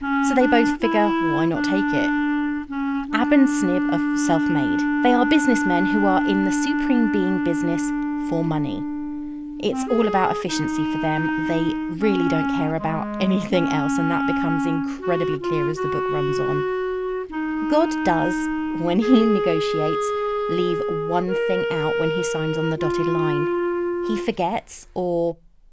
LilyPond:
\new Staff \with { instrumentName = "clarinet" } { \time 4/4 \tempo 4 = 79 cis'8 d'8 e'4 d'4. cis'8 | d'1~ | d'1~ | d'8. c'16 gis'8. dis'2 cis'16~ |
cis'8. gis4 cis'2 fis'16~ | fis'16 f'8 fis'2 dis'4~ dis'16~ | dis'4 gis'2. | ais'2 f'2 | }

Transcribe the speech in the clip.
so they both figure why not take it? Ab and Snib are self made. They are businessmen who are in the supreme being business for money. It's all about efficiency for them. They really don't care about anything else, and that becomes incredibly clear as the book runs on. God does, when he negotiates, leave one thing out when he signs on the dotted line. He forgets, or